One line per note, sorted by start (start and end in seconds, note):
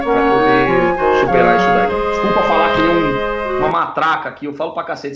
0.00 0.66 A#3
0.00 0.34 C#4
0.00 0.93 C#5
0.00 0.65 F#5
0.34 0.65 D#4
0.65 0.98 F3
0.65 0.95 F4
0.65 1.26 G#5
0.95 1.28 D#3
0.95 1.26 F#4
0.95 1.26 C5
1.26 1.56 F3
1.26 3.45 G#4
1.26 1.88 C#5
1.26 1.88 F5
1.56 1.87 F#3
1.88 3.71 G#3
1.88 3.71 C5
1.88 3.71 D#5
3.45 3.71 F#4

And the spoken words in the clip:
Para poder superar isso daí. Desculpa falar que nem um, uma matraca aqui, eu falo pra cacete.